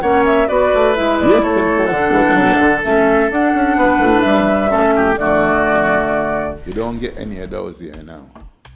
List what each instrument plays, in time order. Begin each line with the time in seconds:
0.00 bassoon A#3, clarinet C#4, oboe C#5, flute F#5
0.25 flute E5
0.47 bassoon B3, clarinet F#4, oboe B4, flute D5
0.74 bassoon A3
0.94 bassoon G#3, clarinet E4, flute E5
1.19 flute D5
1.42 bassoon A3, oboe A4, flute C#5
1.86 bassoon D3, flute F#5
1.92 clarinet D4
2.11 bassoon E3
2.34 bassoon F#3
2.58 bassoon D3
2.83 bassoon A3, clarinet C#4, flute E5
3.29 clarinet D4, bassoon D4, flute F#5
3.53 bassoon C#4
3.76 bassoon B3, oboe B4
3.98 bassoon A3
4.21 bassoon G3, flute E5
4.68 bassoon A3, clarinet C#4, oboe A4
4.95 oboe G4
5.16 bassoon D3, clarinet A3, oboe F#4, flute D5